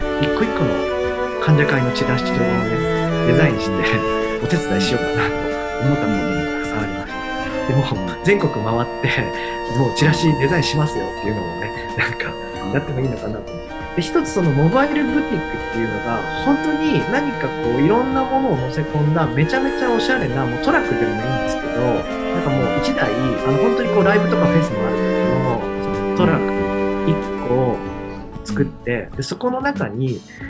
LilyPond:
<<
  \new Staff \with { instrumentName = "violin" } { \time 4/4 \tempo 4 = 68 d''2 e''4. d''8 | cis''4 fis''4 f''2 | g''8 a''8 ais''2.~ | ais''2.~ ais''8 g''8~ |
g''1~ | g''2 gis''4 g''4~ | g''4 f''4 dis''4 d''4 | c''4 b'2. | }
  \new Staff \with { instrumentName = "violin" } { \time 4/4 a'4 b'2 a'8 gis'8 | a'1 | c''4 d''2.~ | d''2.~ d''8 ais'8~ |
ais'1~ | ais'1 | dis''4. d''4 c''4 b'8 | a'4 g'2. | }
  \new Staff \with { instrumentName = "viola" } { \time 4/4 fis'2 b4 e'4~ | e'4 d'2. | dis'4 f'2.~ | f'2.~ f'8 dis'8~ |
dis'1~ | dis'2 f'4 dis'8 f'8 | dis'8 d'8 c'8 d'8 dis'8 g'8 gis'8 d'8 | dis'4 d'2. | }
  \new Staff \with { instrumentName = "cello" } { \time 4/4 d'8 cis'8 b8 a8 gis8 fis8 e4 | a4 d'2. | c'4 ais2.~ | ais2.~ ais8 dis'8~ |
dis'2 dis2~ | dis4 dis'4 d'4 dis'8 d'8 | c'8 ais8 a8 b8 c'4 f4 | fis4 g2. | }
>>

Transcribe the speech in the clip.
一個一個の患者会のチラシをねデザインして、お手伝いしようかなと思ったこともたくさんありました。でも全国回ってもうチラシデザインしますよっていうのもねなんかやってもいいのかなと思って。で一つそのモバイルブティックっていうのが本当に何かこういろんなものを載せ込んだめちゃめちゃおしゃれなもうトラックでもいいんですけどなんかもう1台あの本当にこうライブとかフェスのある時のそのトラック に1個 作ってでそこの中に